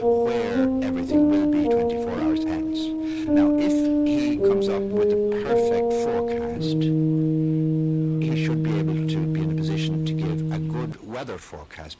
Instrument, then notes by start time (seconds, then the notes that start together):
tuba
0.00 A#3
0.54 C4
1.10 D4
1.64 A#3
2.17 D#4
3.27 D4
4.39 G3
4.90 G#3
5.46 A#3
6.55 D#3